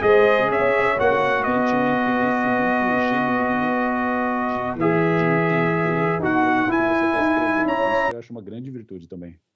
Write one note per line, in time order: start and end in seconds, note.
0.00 0.49 G#3
0.00 0.95 G#4
0.00 0.50 C5
0.00 0.50 D#5
0.49 0.97 C#4
0.49 1.44 C#5
0.49 0.98 E5
0.98 1.46 A#3
0.98 4.79 F#4
0.98 1.43 F#5
1.43 4.75 B3
1.43 7.63 B4
1.43 4.76 D#5
4.75 6.18 E3
4.75 6.21 G#4
4.75 6.22 E5
6.19 6.66 D#4
6.19 6.68 F#4
6.19 6.71 F#5
6.67 7.15 E4
6.67 8.11 E4
6.67 7.66 G#5
7.17 7.64 D#4
7.64 8.11 C#4
7.64 8.11 C#5
7.64 8.11 A#5